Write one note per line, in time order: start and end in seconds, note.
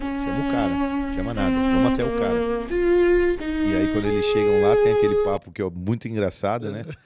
0.00 1.34 C#4
1.35 2.00 C4
2.00 2.68 A#3
2.70 3.37 F4
3.40 4.04 D#4
4.04 5.37 G#4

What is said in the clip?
Chama o cara. Chama nada. Vamos até o cara. E aí, quando eles chegam lá, tem aquele papo que é muito engraçado, né?